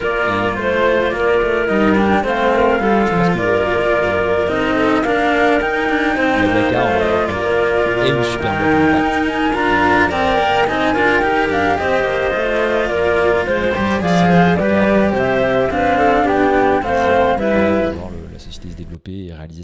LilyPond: <<
  \new Staff \with { instrumentName = "flute" } { \time 4/4 \tempo 4 = 107 d''4 c''4 d''4 dis''8 g''8 | f''2 d''2 | dis''4 f''4 g''2 | f''8 dis''8 d''2 g''4~ |
g''8 gis''8 ais''4 g''4 gis''4 | g''8 f''8 dis''2 d''4 | c''4 f''4 d''4 e''4 | f''4 g''4 f''4 e''4 | }
  \new Staff \with { instrumentName = "clarinet" } { \time 4/4 ais'4 c''4 ais'2 | c''8 ais'8 a'4 ais'2~ | ais'8 a'8 ais'2 c''4~ | c''4 ais'2.~ |
ais'2 d''4 dis''8 ais'8~ | ais'4 c''2 ais'4 | c''4 d''8 c''8 b'4 c''4 | b'8 a'8 g'4 c''4 b'4 | }
  \new Staff \with { instrumentName = "cello" } { \time 4/4 f'2. dis'8 d'8 | c'4 f'2. | dis'4 d'4 dis'2 | f'2. dis'4~ |
dis'4 f'4 ais'4 dis'8 f'8 | g'2 f'2~ | f'8 g'8 gis'4 g'2 | d'2 c'4 e'4 | }
  \new Staff \with { instrumentName = "cello" } { \time 4/4 ais4 a4 ais8 a8 g4 | a4 g8 f8 ais2 | c'4 ais4 dis'8 d'8 c'8 ais8 | a4 ais4 ais,4 dis4 |
dis'4 d'4 c'8 ais8 c'8 d'8 | dis'8 d'8 c'8 ais8 a4 ais4 | gis8 g8 f4 g4 c4 | c'4 b4 a4 g4 | }
>>